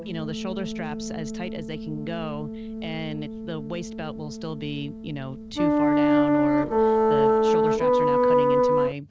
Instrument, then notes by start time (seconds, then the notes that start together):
bassoon
0.00 A3
5.55 D4
6.69 A3
7.78 B3